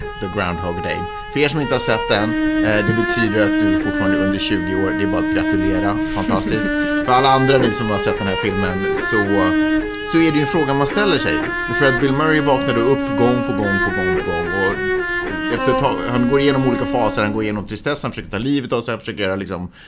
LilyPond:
\new Staff \with { instrumentName = "cello" } { \time 4/4 \tempo 4 = 110 gis'2. ais'4 | dis'4 f'4 dis'4 d'4 | dis'1 | d'4 g'4 gis'4 ais'8 gis'8 |
g'8 f'8 dis'4 gis'2 | cis'8 dis'8 f'4 cis'2~ | cis'4 f'8 fis'8 gis'8 f'8 fis'8 f'8 | dis'8 c'8 cis'2. | }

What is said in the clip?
The Groundhog Day. För er som inte har sett den, eh, det betyder att du fortfarande är under 20 år. Det är bara att gratulera. Fantastiskt. För alla andra ni som har sett den här filmen så, så är det ju en fråga man ställer sig. För att Bill Murray vaknade upp gång på gång på gång på gång. Och efter ett tag, han går igenom olika faser, han går igenom tristess, han försöker ta livet av sig, han försöker göra liksom